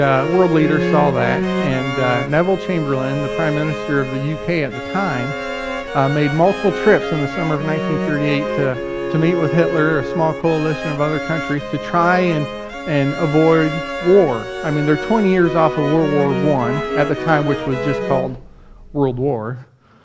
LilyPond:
<<
  \new Staff \with { instrumentName = "violin" } { \time 4/4 \tempo 4 = 105 cis''2~ cis''8 dis''8 f''4 | dis''1~ | dis''16 f''2 fis''4 gis''8 fis''16~ | fis''16 f''4 dis''2 cis''8.~ |
cis''2~ cis''16 gis''4 f''8.~ | f''16 dis''2 f''4.~ f''16~ | f''4 fis''2 dis''4 | cis''8 dis''8 e''4 dis''4 e''8 dis''8 | }
  \new Staff \with { instrumentName = "violin" } { \time 4/4 ais'4 gis'4 ais'8 c''8 cis''4 | c''1~ | c''16 cis''2. dis''8.~ | dis''8. cis''4. c''4 gis'8.~ |
gis'2~ gis'16 dis''4 cis''8.~ | cis''16 c''2 cis''4.~ cis''16~ | cis''2. b'4 | ais'4 gis'4 fis'8 gis'16 ais'16 b'4 | }
  \new Staff \with { instrumentName = "viola" } { \time 4/4 f'2 fis'4 gis'4~ | gis'1~ | gis'2~ gis'16 ais'4 gis'8.~ | gis'8. ais'16 b'16 ais'4 gis'8 fis'8 f'8.~ |
f'2~ f'16 gis'4.~ gis'16~ | gis'1~ | gis'4 fis'2.~ | fis'4 b8 cis'8 dis'4 gis'4 | }
  \new Staff \with { instrumentName = "cello" } { \time 4/4 ais4 f4 fis4 cis4 | gis1~ | gis16 cis'4 c'4 ais4 c'8.~ | c'16 cis'4 fis4 gis4 cis8.~ |
cis2~ cis16 c'4 cis'8.~ | cis'16 gis2 cis'4.~ cis'16~ | cis'8 b8 ais2 b4 | fis4 gis8 ais8 b8 ais8 gis8 fis8 | }
>>